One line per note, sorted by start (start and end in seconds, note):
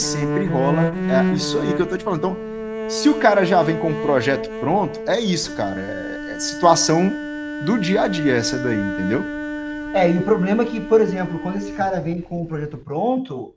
0.00 0.45 D3
0.48 0.93 E3
0.93 1.38 F#3
1.38 1.81 D3
1.81 5.45 A3
5.45 11.82 D4